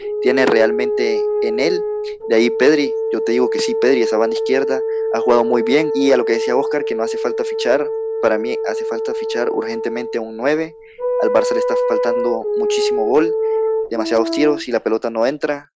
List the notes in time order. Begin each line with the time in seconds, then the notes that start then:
0.00 G#4
2.20 A4
10.98 B4
12.41 G#4
13.16 A4
13.92 E4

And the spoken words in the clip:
tiene realmente en él. De ahí Pedri, yo te digo que sí, Pedri, esa banda izquierda, ha jugado muy bien. Y a lo que decía Oscar, que no hace falta fichar, para mí hace falta fichar urgentemente un 9. Al Barça le está faltando muchísimo gol, demasiados tiros y la pelota no entra.